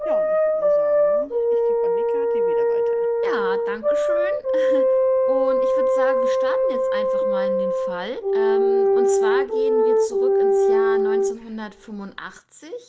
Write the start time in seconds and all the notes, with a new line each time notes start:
0.00 D#5
0.62 D5
1.29 A#4
3.82 D5
4.43 C5
8.21 G4
9.49 A4
10.10 G4